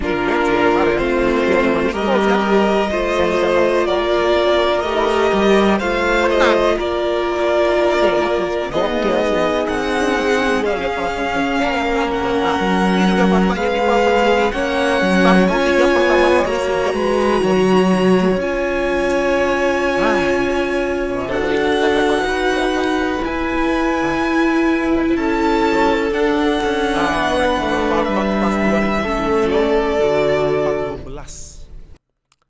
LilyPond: <<
  \new Staff \with { instrumentName = "violin" } { \time 4/4 \tempo 4 = 62 ais'4 c''4 dis''2 | d''4 dis''4 f''8 dis''8 d''4~ | d''4 dis''4 fis''4 f''4~ | f''8 fis''4. f''4 fis''4 |
gis''4 ais''2 gis''4~ | gis''2 fis''2 | gis''2 a''4 fis''4~ | fis''4 e''4. d''4. | }
  \new Staff \with { instrumentName = "violin" } { \time 4/4 f'2 ais'4 c''4 | ais'2 c''4 ais'4~ | ais'4 gis'2. | ais'2 b'4 cis''4~ |
cis''4. b'8 cis''2~ | cis''2 a'4 b'4~ | b'2 a'2 | b'2 a'2 | }
  \new Staff \with { instrumentName = "viola" } { \time 4/4 d'4 c'4 g'4 f'4~ | f'4 g'4 f'2~ | f'4 dis'2 cis'4~ | cis'2 gis'4 cis'4 |
f'4 fis'2 f'4~ | f'2 fis'2 | e'2. d'4~ | d'2 cis'4 fis'4 | }
  \new Staff \with { instrumentName = "cello" } { \time 4/4 ais4 a4 g4 a4 | ais4 a8 g8 a4 ais4~ | ais4 b4 c'4 cis'4 | ais4 fis4 gis4 ais8 fis8 |
cis'8 b8 ais8 gis8 fis4 cis'4~ | cis'2 d'4 dis'4 | e'2 cis'4 d'8 cis'8 | b8 a8 g4 a4 d4 | }
>>